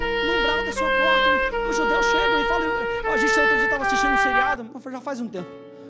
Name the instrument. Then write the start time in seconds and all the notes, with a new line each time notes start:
oboe
0.00 A#4
0.76 C5
1.52 A#4
3.03 A4
3.80 G4